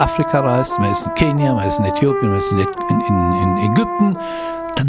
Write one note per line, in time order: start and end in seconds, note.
0.00 0.69 E4
0.69 1.02 F4
1.02 1.36 E4
1.36 2.05 D4
2.07 2.75 G4
2.75 4.13 F4
4.13 4.82 E4